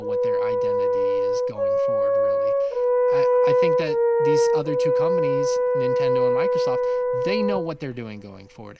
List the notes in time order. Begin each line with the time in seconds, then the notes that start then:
0.00 B4
1.55 C#5
2.71 B4
3.86 A#4
4.65 B4